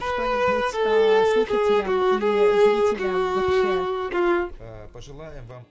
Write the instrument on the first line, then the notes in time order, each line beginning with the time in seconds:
violin
0.00 B4
0.72 A4
1.48 G#4
1.86 F#4
2.20 G#4
2.98 F#4
4.12 F4